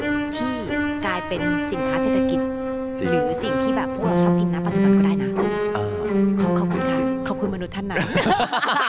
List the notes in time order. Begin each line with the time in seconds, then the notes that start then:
0.00 D4
0.33 D#4
0.68 D4
1.01 D#4
1.39 D4
1.72 C4
3.04 B3
3.42 C4
4.02 F3
4.70 G3
5.41 G#3
6.09 G3
6.41 F3
6.76 C4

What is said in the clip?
ที่กลายเป็นสินค้าเศรษฐกิจจริงหรือสิ่งที่แบบพวกเราชอบกินนะปัจจุบันก็ได้นะอ่าขอบขอบคุณค่ะจริงขอบคุณมนุษย์ท่านนั้น